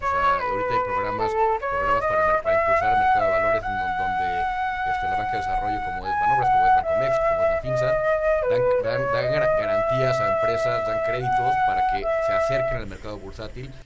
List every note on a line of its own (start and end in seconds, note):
0.01 0.39 C#5
0.39 1.18 B4
1.18 1.58 A4
1.61 2.00 C#5
2.00 2.40 D#5
2.44 2.81 E5
2.81 3.19 F#5
3.19 3.59 E5
3.62 6.02 F#5
6.02 6.41 G#5
6.41 6.81 F#5
6.82 7.62 E5
7.63 8.42 D#5
8.42 8.82 B4
8.82 9.21 C#5
9.21 9.61 D#5
9.61 11.19 E5
11.19 11.99 F#5
12.01 12.81 E5